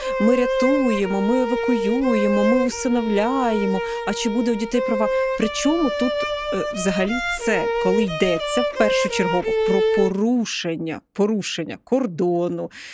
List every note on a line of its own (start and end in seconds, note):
0.00 1.01 C5
1.02 2.01 A#4
2.01 2.68 C5
2.70 4.72 A#4
4.72 5.40 C5
5.40 6.74 D5
6.74 7.07 D#5
7.08 7.39 F5
7.39 8.07 A#4
8.07 8.39 D#5
8.39 8.72 D5
8.75 9.08 C5
9.08 9.42 A#4
9.44 10.11 A4